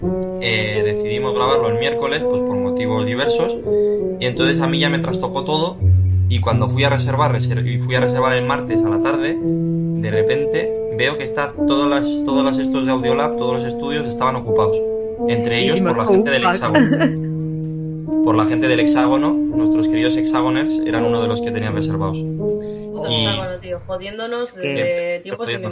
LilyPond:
\new Staff \with { instrumentName = "tuba" } { \time 4/4 \tempo 4 = 83 fis4 gis4 ais4 b4~ | b8 ais8 gis8 fis8 e4 fis4 | fis,4 b,2 b4 | e'4 e4 a2 |
d'4 c'4 ais2 | a4 ais2 dis4~ | dis4 dis'4 d'4 dis'4~ | dis'4 ais4 dis4 gis4 | }